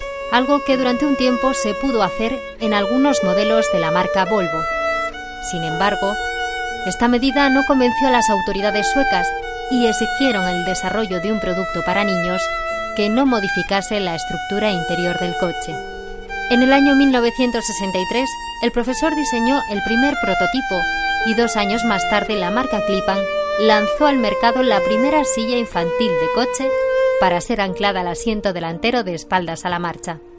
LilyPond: \new Staff \with { instrumentName = "violin" } { \time 4/4 \tempo 4 = 70 cis''2. d''4~ | d''4 e''4 fis''2~ | fis''8 g''8 a''4 g''4 fis''4~ | fis''4 e''2~ e''8 g''8 |
fis''2. g''4 | ais''2 a''4 g''8 f''8 | g''4 f''4 dis''4 d''4 | c''2 b'4 c''4 | }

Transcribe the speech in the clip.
algo que durante un tiempo se pudo hacer en algunos modelos de la marca Volvo. Sin embargo, esta medida no convenció a las autoridades suecas y exigieron el desarrollo de un producto para niños que no modificase la estructura interior del coche. En el año 1963, el profesor diseñó el primer prototipo y dos años más tarde la marca Clipan lanzó al mercado la primera silla infantil de coche para ser anclada al asiento delantero de espaldas a la marcha.